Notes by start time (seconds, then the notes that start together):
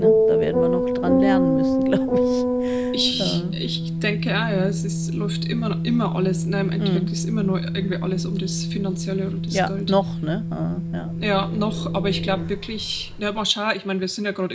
0.00 A3
0.52 B3
1.06 C4
2.07 B3
3.10 E3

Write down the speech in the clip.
Ne? Da werden wir noch dran lernen müssen, glaube ich. Ich, äh. ich denke auch, ja, es ist, läuft immer, immer alles, nein, im Endeffekt mm. ist immer nur irgendwie alles um das Finanzielle oder das ja, Geld. noch, ne? Uh, ja. ja, noch, aber ich glaube wirklich, ja, mal schauen, ich meine, wir sind ja gerade